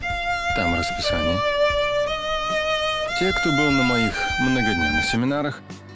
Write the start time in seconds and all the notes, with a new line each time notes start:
0.02 F5
1.03 D5
2.06 D#5
3.08 F5
4.14 G5